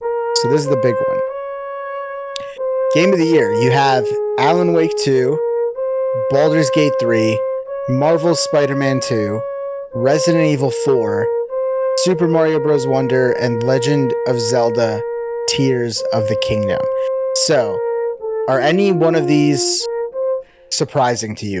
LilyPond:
\new Staff \with { instrumentName = "horn" } { \time 4/4 \tempo 4 = 94 ais'4 c''4 cis''2 | c''4 ais'4 gis'2 | ais'4 c''2. | cis''2.~ cis''8 c''8~ |
c''8 ais'4. c''4 ais'4~ | ais'1~ | ais'4 c''2~ c''8 ais'8~ | ais'8 a'8 f'2 ais'8 c''8 | }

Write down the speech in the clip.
So this is the big one. Game of the year. You have Alan Wake 2, Baldur's Gate 3, Marvel Spider-Man 2, Resident Evil 4, Super Mario Bros. Wonder, and Legend of Zelda Tears of the Kingdom. So, are any one of these surprising to you?